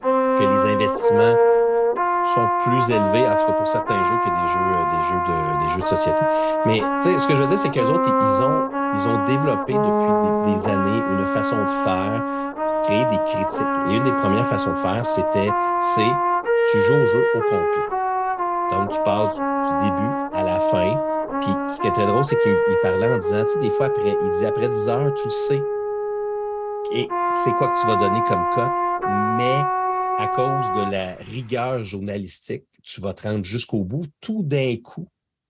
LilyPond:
\new Staff \with { instrumentName = "trombone" } { \time 4/4 \tempo 4 = 62 c'4 ais4 f'4 dis'4 | f'2 dis'4 cis'4 | c'4 cis'4 gis4 cis'4~ | cis'4 dis'4 cis'4. dis'8 |
f'4 ais'4 gis'8 fis'8 f'8 dis'8 | cis'4 dis'4 cis'8 f'8 ais'4 | gis'1 | f'2 fis'2 | }